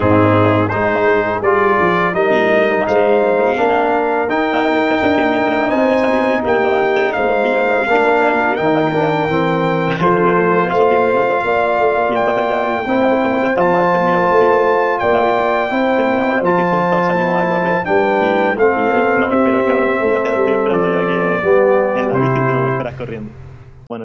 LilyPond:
<<
  \new Staff \with { instrumentName = "trumpet" } { \time 4/4 \tempo 4 = 84 gis'4 c''4 d''4 dis''4 | f''2 g''2 | gis''4 g''4 f''2 | g''2 c''4 f''4~ |
f''4 g''2 a''4~ | a''4 g''2 a''4~ | a''4 g''4 f''4 e''4~ | e''4 d''2 c''4 | }
  \new Staff \with { instrumentName = "horn" } { \time 4/4 dis'4 gis'2 ais'4 | c''4 ais'2. | c''4 g'4 c''4 ais'4~ | ais'2 a'4 c''4 |
d''2 c''2~ | c''4 d''4 c''2~ | c''4 b'4 a'4 g'4 | a'2 g'2 | }
  \new Staff \with { instrumentName = "trombone" } { \time 4/4 c'4 dis'4 f'4 dis'4~ | dis'4 d'4 dis'2~ | dis'2. d'4 | dis'8 d'8 c'4 f'2~ |
f'2 e'4 f'4~ | f'2 e'4 f'4 | e'4 d'4 c'2~ | c'2 b4 e'4 | }
  \new Staff \with { instrumentName = "tuba" } { \time 4/4 gis,4 gis4 g8 f8 g4 | gis4 ais4 dis'4 d'4 | c'4 ais4 gis4 ais4 | dis4 e4 f4 a4 |
ais8 a16 ais4~ ais16 c'4 f4 | a4 ais4 c'4 f4~ | f4 g4 a8 b8 c'8 b8 | a8 g8 f4 g4 c4 | }
>>